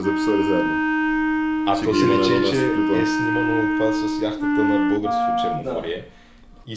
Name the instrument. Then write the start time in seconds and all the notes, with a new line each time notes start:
clarinet
0.00 D#4
1.88 F4
2.52 D#4
4.37 D4
5.00 A#3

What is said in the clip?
записали заедно. А Ще то се личи, че клипа. е снимано това с яхтата на българското Черноморие. И